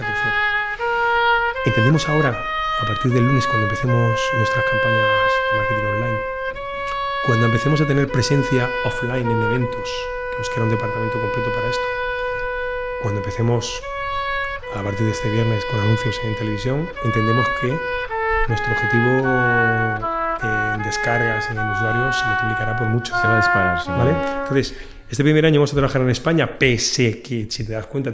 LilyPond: \new Staff \with { instrumentName = "oboe" } { \time 4/4 \tempo 4 = 78 gis'4 ais'4 c''8 cis''8 dis''4 | cis''4 c''2.~ | c''8 cis''2 b'4. | ais'8 b'2.~ b'8~ |
b'2 cis''4 b'4~ | b'2 cis''4 b'8 a'8 | gis'4 fis'4 e'8 fis'8 gis'4 | fis'2 f'4 cis'4 | }